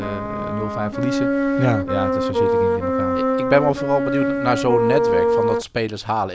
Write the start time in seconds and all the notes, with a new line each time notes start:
0.00 G#3
0.91 C#4
1.86 C4
2.33 A#3
2.79 C4
3.75 C#4
4.67 A#3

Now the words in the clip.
uh, 0-5 verliezen. Ja, ja het, zo zit ik in, in elkaar. Ik ben wel vooral benieuwd naar zo'n netwerk van dat spelers halen.